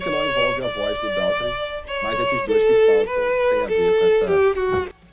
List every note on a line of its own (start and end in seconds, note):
0.00 0.61 C#5
0.61 1.84 D5
1.87 2.47 C#5
2.47 3.06 A4
3.06 3.67 B4
3.68 4.27 A4
4.27 4.55 G4
4.55 4.86 F#4